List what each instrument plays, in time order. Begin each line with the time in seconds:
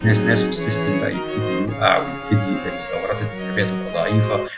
0.00 cello F#3, viola C4, violin D#4 G#4
0.54 cello E3, viola C#4, violin G#4 C#5
1.10 cello D#3, viola F#4, violin A#4 D#5
1.27 violin C#5
1.39 violin C5
1.67 cello C#3, viola G#4, violin C#5 F5
2.22 cello C#4
2.51 cello C4
2.78 cello A#3, viola A#4
3.09 cello G#3
3.32 cello F#3, violin D#5
3.90 cello G#3, viola G#4, violin C5
4.20 viola F#4